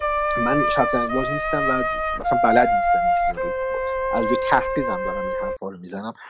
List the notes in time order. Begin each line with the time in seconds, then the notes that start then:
0.00 D5
1.08 D#5
2.23 F5
3.35 C5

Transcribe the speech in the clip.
من شطرنج باز نیستم و مثلا بلد نیستم این چیزا رو. از روی تحقیقم دارم این حرفا رو می‌زنم.